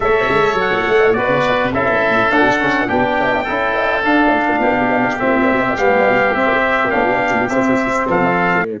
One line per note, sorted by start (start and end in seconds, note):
0.00 0.27 A3
0.00 1.14 A4
0.00 1.17 C#5
0.00 0.57 E5
0.27 0.53 G#3
0.53 0.82 F#3
0.60 1.12 F#5
0.87 1.15 A3
1.12 1.73 B3
1.12 1.72 F#4
1.12 1.73 B4
1.12 1.70 D5
1.73 2.30 C#4
1.73 2.30 E4
1.73 2.87 A4
1.73 2.31 E5
2.30 2.59 D4
2.30 2.88 D4
2.30 2.88 F#5
2.59 2.87 C#4
2.87 3.47 B3
2.87 3.45 D4
2.87 3.43 G4
2.87 4.04 G5
3.43 4.03 C#4
3.43 4.03 E4
3.43 4.59 A4
4.03 5.18 D4
4.03 4.59 D4
4.03 5.19 F5
4.59 5.16 B3
4.59 8.07 G4
5.19 5.77 C4
5.19 5.76 E5
5.77 6.34 G3
5.77 6.35 B3
5.77 6.34 F5
6.34 6.92 C4
6.34 6.90 C4
6.34 6.91 E5
6.90 7.49 B3
6.90 7.48 D4
6.90 7.48 F5
7.49 8.07 C4
7.49 8.64 C4
7.49 8.07 E5
8.08 8.64 F3
8.08 8.64 A4
8.08 8.64 F5